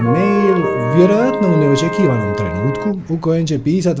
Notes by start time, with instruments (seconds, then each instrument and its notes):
0.00 tuba A#3, trombone F4, horn A#4, trumpet C#5
0.31 tuba G#3
0.61 tuba G3, trombone D#4
0.91 tuba D#3
1.19 tuba G#3, horn G#4, trumpet C5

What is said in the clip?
mail vjerojatno u neočekivanom trenutku u kojem će pisati